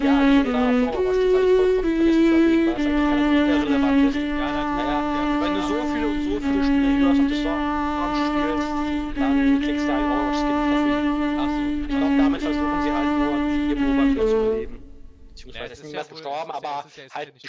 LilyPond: \new Staff \with { instrumentName = "viola" } { \time 4/4 \tempo 4 = 131 cis'4 b4 fis'2 | e'2 d'2 | cis'4 d'2.~ | d'2 cis'2 |
d'1 | cis'4 d'2.~ | d'2 cis'4 d'4~ | d'2 cis'4 a4 | }